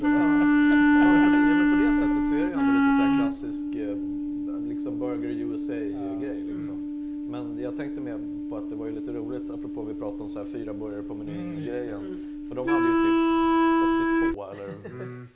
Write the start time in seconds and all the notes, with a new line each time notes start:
0.00 D4
2.51 C#4
3.35 D4
12.64 E4